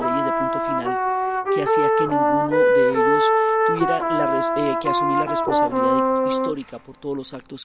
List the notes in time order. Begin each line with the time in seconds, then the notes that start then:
0.00 E4
0.85 F#4
1.45 G4
1.65 A4
2.09 D4
2.50 B4
2.93 A4
3.79 F#4
4.00 E4
4.84 F4
5.26 E4
5.49 D4
5.70 C4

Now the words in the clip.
leyes de punto final que hacía que ninguno de ellos tuviera eh, que asumir la responsabilidad histórica por todos los actos